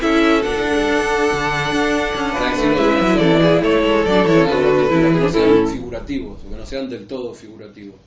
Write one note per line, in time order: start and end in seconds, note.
0.00 0.45 C#4
0.00 0.43 E4
0.00 2.32 A4
0.00 0.42 E5
0.42 2.77 D4
0.42 1.30 D4
0.42 2.76 F#5
1.32 1.71 D3
1.71 2.14 D4
2.15 2.36 C#4
2.32 3.17 B4
2.38 2.56 B3
2.56 2.77 A3
2.76 2.99 G#3
2.76 4.06 E4
2.76 3.17 E5
3.00 3.19 F#3
3.17 3.62 E3
3.17 3.39 A4
3.17 3.60 D5
3.41 3.61 G#4
3.61 3.83 A3
3.61 5.10 A4
3.61 4.05 C#5
3.85 4.06 G#3
4.05 4.26 F#3
4.05 4.27 D4
4.05 4.26 D5
4.26 4.47 E3
4.26 4.48 E4
4.26 4.47 C#5
4.48 4.90 D3
4.48 4.89 F#4
4.48 5.31 B4
4.89 5.33 E3
4.89 5.21 E4
5.12 5.33 G#4
5.21 5.32 D4
5.31 5.76 A2
5.31 5.77 C#4
5.31 5.76 E4
5.31 5.74 A4